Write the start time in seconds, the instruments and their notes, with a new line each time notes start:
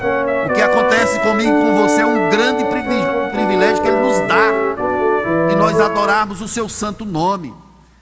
0.00 tuba A#3, trombone C#4, horn C#5, trumpet F#5
0.26 trumpet E5
0.47 tuba B3, trombone F#4, horn B4, trumpet D5
0.95 tuba C#4, trombone E4, trumpet E5
1.21 horn A4
1.42 trombone D4, tuba D4, trumpet F#5
2.14 trumpet E5
2.35 trumpet F#5
2.59 tuba C#4
2.83 tuba B3, trombone C#4, horn C#5
3.10 tuba A#3
3.33 tuba B3, trombone D4, horn F#4
3.57 tuba A3
3.80 tuba G3, horn B4, trumpet E5
4.27 tuba A3, trombone C#4, horn A4
4.51 horn G4
4.76 tuba B3, trombone D4, horn F#4, trumpet D5
4.99 tuba A3
5.22 tuba E3, trombone E4, horn B4
5.71 tuba A3, horn A4, trumpet C#5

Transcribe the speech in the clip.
O que acontece comigo e com você é um grande privilégio que ele nos dá de nós adorarmos o seu santo nome.